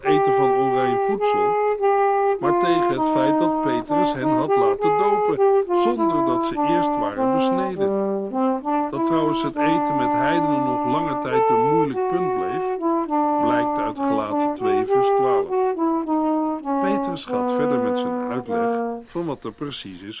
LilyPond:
\new Staff \with { instrumentName = "saxophone" } { \time 4/4 \tempo 4 = 101 g'2 gis'4 g'4 | f'4 dis'4. d'8 dis'8 g'8 | gis'4 g'8 f'8 e'4 d'4 | c'4 g4 c'8 d'8 e'4 |
d'2. a'4 | fis'4. e'8 d'4. cis'8 | d'8 fis'8 g'4 fis'8 e'8 dis'4 | cis'4 b2 ais4 | }